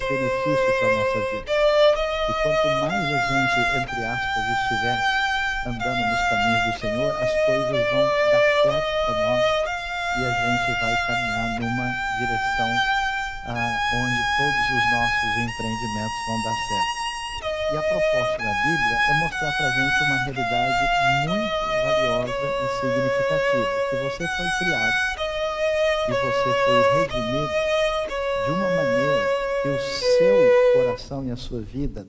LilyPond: \new Staff \with { instrumentName = "violin" } { \time 4/4 \tempo 4 = 62 c''4. d''8 dis''4 f''4 | g''2 f''4 dis''4 | d''4 dis''4 f''2 | g''2 gis''2 |
ais''2 dis''4 gis''4 | fis''4 f''4 dis''4 cis''4~ | cis''4 fis''4 dis''4 cis''4 | dis''4 cis''2 b'4 | }